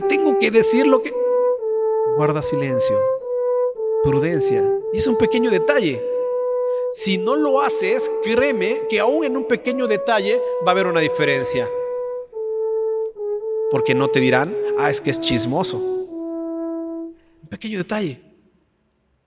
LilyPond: \new Staff \with { instrumentName = "horn" } { \time 4/4 \tempo 4 = 112 g'4 a'4 b'4 a'4~ | a'8 b'8 c''4 b'4 a'4 | g'4 a'2 b'4~ | b'4 a'2.~ |
a'2 cis''4 b'4~ | b'2. a'4~ | a'8 gis'8 a'2 gis'4 | e'4 fis'4 e'2 | }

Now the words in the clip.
tengo que decir lo que... Guarda silencio, prudencia. Y es un pequeño detalle. Si no lo haces, créeme que aún en un pequeño detalle va a haber una diferencia porque no te dirán, ah, es que es chismoso. Un pequeño detalle.